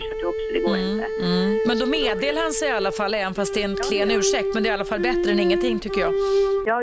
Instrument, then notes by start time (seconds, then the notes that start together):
viola
0.00 A4
3.35 G4
4.96 F4
5.86 G4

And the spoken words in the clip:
kört ihop så det går inte. Mm. Men då meddelar han sig i alla fall, även fast det är en Ja, klen ursäkt. Men det är i alla fall bättre än ingenting tycker jag. Ja,